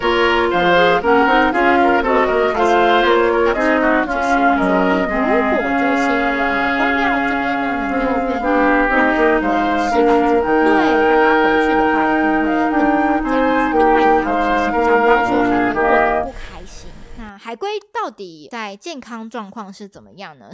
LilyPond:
<<
  \new Staff \with { instrumentName = "flute" } { \time 4/4 \tempo 4 = 118 cis''4 f''4 fis''4 f''4 | dis''4 f''4 cis''4 dis''4 | f''4 dis''2 f''4~ | f''1~ |
f''4. dis''4 f''4.~ | f''8 g''2.~ g''8~ | g''8 f''8 g''4 gis''4 g''4 | f''2. dis''4 | }
  \new Staff \with { instrumentName = "oboe" } { \time 4/4 ais'4 c''4 ais'4 gis'8 ais'8 | a'8 ais'8 c''4. ais'8 gis'8 fis'8 | f'4 ais'4 gis'2~ | gis'1~ |
gis'8 g'2 c''4 ais'8~ | ais'1~ | ais'2 c''4 g'4 | c''4 ais'4. gis'8 g'4 | }
  \new Staff \with { instrumentName = "clarinet" } { \time 4/4 f'4. gis'8 cis'8 dis'8 f'4 | fis'4 f'2 dis'4 | cis'2 c'4 cis'4~ | cis'1~ |
cis'8 d'4 dis'2 d'8~ | d'8 dis'2.~ dis'8~ | dis'1~ | dis'2 d'4 ais4 | }
  \new Staff \with { instrumentName = "bassoon" } { \time 4/4 ais4 f4 ais8 c'8 cis'4 | c'8 ais8 a4 ais4 c'4 | cis'4 fis4 gis4 cis4~ | cis2.~ cis8 c'8~ |
c'8 b4 c'8 ais8 gis4 ais8~ | ais8 dis2. dis'8~ | dis'4 d'4 c'4 ais4 | gis4 ais4 ais,4 dis4 | }
>>